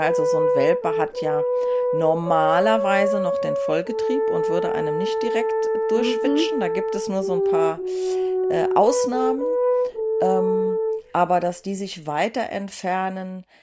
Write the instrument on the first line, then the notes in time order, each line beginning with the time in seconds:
horn
0.00 B4
0.82 A4
1.13 B4
2.23 C#5
3.85 A4
7.18 G4
7.77 F#4
8.83 B4
9.11 A4
9.37 B4
9.94 A4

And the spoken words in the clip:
Also so ein Welpe hat ja normalerweise noch den Vollgetrieb und würde einem nicht direkt durchschwitschen. Mhm. Da gibt es nur so ein paar äh, Ausnahmen, ähm, aber dass die sich weiter entfernen,